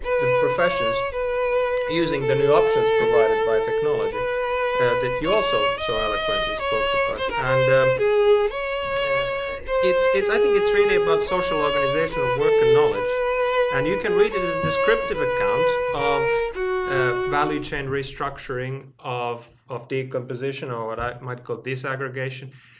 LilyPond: \new Staff \with { instrumentName = "violin" } { \time 4/4 \tempo 4 = 109 b'4 cis''4 b'2 | a'2.~ a'8 b'8~ | b'4. cis''4 dis''4. | cis''4 c''16 ais'16 c''4 gis'4 cis''8~ |
cis''4. c''4 gis'4.~ | gis'8 cis''4. b'8 a'4 b'8~ | b'4. gis'8 cis''4. b'8~ | b'4 ais'4 fis'2 | }